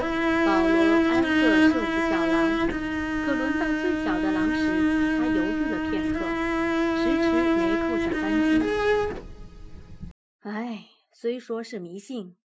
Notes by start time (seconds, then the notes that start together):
0.00 E4
1.23 D#4
1.70 E4
2.70 D#4
6.14 E4
8.13 D#4
8.60 G#4